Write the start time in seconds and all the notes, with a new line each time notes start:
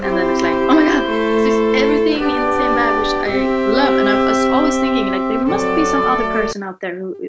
0.00 C4 E4 G4 C5
1.07 A3 A4
2.17 B3 D4 G4 D5
3.26 C4 E5
5.45 F#3 A4 D5
6.01 A3